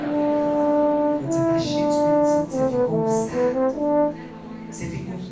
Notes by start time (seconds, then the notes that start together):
0.00 D4
1.24 E4
1.64 D4
2.51 C4
2.70 B3
2.87 A3
3.32 B3
3.52 C4
3.74 D4